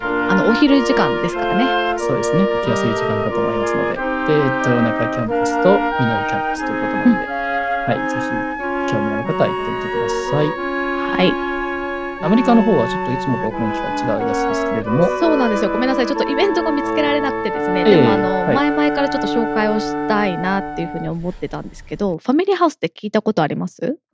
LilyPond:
<<
  \new Staff \with { instrumentName = "flute" } { \time 4/4 \tempo 4 = 91 ais'4 d''4 f''4 d''4 | dis''4 d''4 c''4 dis''4 | f''4 g''4 gis''4 f''4 | gis''2 ais''2 |
gis''2~ gis''8 a''4.~ | a''8 gis''4 fis''8 e''8 d''4.~ | d''8 cis''2 fis''4.~ | fis''1 | }
  \new Staff \with { instrumentName = "oboe" } { \time 4/4 f'4 ais'4 c''4 ais'4~ | ais'4. gis'8 g'2 | ais'2 gis'2~ | gis'4 cis''2.~ |
cis''1~ | cis''8 b'4 cis''4 b'4.~ | b'8 a'2.~ a'8~ | a'1 | }
  \new Staff \with { instrumentName = "clarinet" } { \time 4/4 d'4 f'2. | g'4 f'4 dis'2 | d'4 dis'2 cis'4 | dis'4 f'4 fis'2 |
f'2~ f'8 fis'4.~ | fis'8 e'8 d'8 cis'4 fis'4 e'8~ | e'2~ e'8 d'4.~ | d'1 | }
  \new Staff \with { instrumentName = "bassoon" } { \time 4/4 ais,4 ais4 a4 ais4 | g8 a8 ais4 c'2 | ais4 dis'4 c'4 cis'4 | c'4 cis'4 fis8 gis8 ais8 b8 |
cis'2~ cis'8 fis4.~ | fis8 gis4 ais4 b8 a8 gis8~ | gis8 a4 a,4 d4.~ | d1 | }
>>